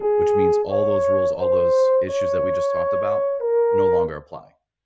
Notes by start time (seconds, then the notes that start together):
0.00 G#4
0.68 C#5
1.38 C5
2.06 C#5
3.40 A#4